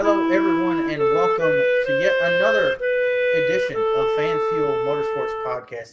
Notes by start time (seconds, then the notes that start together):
0.02 E4
0.96 A4
1.38 B4
1.85 C5
2.79 B4
3.73 A4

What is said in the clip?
Hello, everyone, and welcome to yet another edition of Fan Fuel Motorsports Podcast.